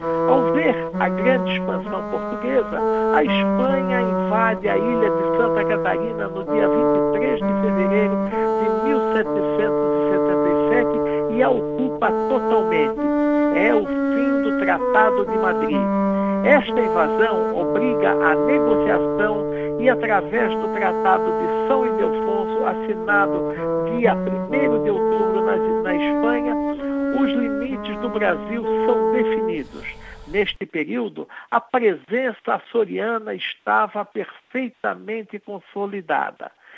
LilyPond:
\new Staff \with { instrumentName = "bassoon" } { \time 4/4 \tempo 4 = 65 e4 fis4 gis4 a8 g8 | fis4 e2 d4 | g4 a4 d2~ | d4 a4 d'4 cis'4 |
b8 a8 g4 a4 d4~ | d2 a2~ | a4 d8 e8 fis8 d8 a4 | d'4 cis'4 gis4 a4 | }